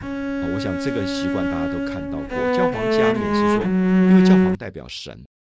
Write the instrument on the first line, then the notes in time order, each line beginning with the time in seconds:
cello
0.02 C#4
2.30 B3
2.73 A3
3.15 G#3
3.63 F#3